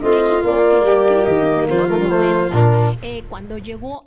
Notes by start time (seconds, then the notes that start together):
0.00 A3 C4 F4 D#5
0.42 A#3 D5
0.82 G3 G4
1.24 D#3 D#5
1.68 F3 F4 C5
1.87 A3 A#4
1.98 G3
2.08 A3 C5
2.52 A#2 D4 A#4